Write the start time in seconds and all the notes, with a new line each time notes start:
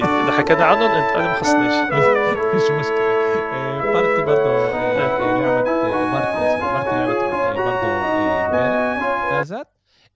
0.00 D4 F#4 A4 D5
0.45 C#4 E4 A5
1.18 G5
1.42 D4 F#5
1.88 G#3 B3 B4 E5
2.14 D5
2.34 A3 E4 A4 C#5
3.78 G#3 B4 E5
4.24 A3 C#5 F#5
4.69 B3 D#4 B4
4.95 C#4 E4
5.19 D#4 F#4
5.44 B3 D#4
5.64 E4 G#5
5.90 D#4 F#4
6.11 C#4 D#5
6.34 B3 D#4
6.60 C#4 F4 C#5
6.86 D#4 F#4
7.06 F4 G#4
7.30 C#4 F4
7.55 F#4 A#5
7.81 F4
8.01 D#4 D#5
8.25 C#4
8.50 B3 G#5
8.95 C#4 F4 C#5
9.22 B4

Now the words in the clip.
إذا حكينا عنهم انت أنا ما خصنيش. مش مشكلة. بارتي برضه إيه. لعبت بارتي اسف بارتي لعبت برضه امبارح. فازت.